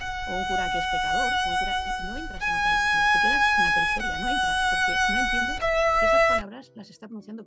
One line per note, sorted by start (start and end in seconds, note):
0.00 2.40 F#5
2.40 3.99 G#5
3.99 5.59 F#5
5.61 6.41 E5